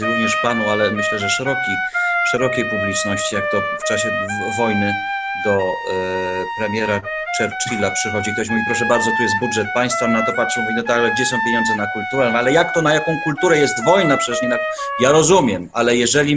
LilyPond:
\new Staff \with { instrumentName = "trumpet" } { \time 4/4 \tempo 4 = 126 dis''4 d''4 dis''8 f''8 fis''4 | f''4 dis''2 d''4 | dis''4 g''2~ g''8. ais''16~ | ais''2~ ais''8. dis''8 f''8 fis''16~ |
fis''4.~ fis''16 gis''4 a''4 gis''16~ | gis''16 fis''8 e''4 fis''4 gis''4 a''16~ | a''8. fis''2~ fis''16 gis''4 | fis''4 e''4 dis''4 cis''4 | }